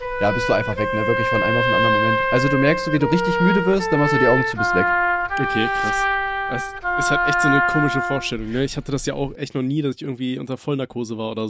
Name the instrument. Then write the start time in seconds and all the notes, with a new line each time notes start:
oboe
0.00 B4
0.76 C5
3.00 A#4
3.78 A4
4.56 F4
5.29 G4
6.82 F4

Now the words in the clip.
ja, bist du einfach weg, ne? Wirklich von einem auf den anderen Moment. Also du merkst so, wie du richtig müde wirst, dann machst du die Augen zu, bist weg. Okay, krass. Es ist halt echt so eine komische Vorstellung, ne? Ich hatte das ja auch echt noch nie, dass ich irgendwie unter Vollnarkose war oder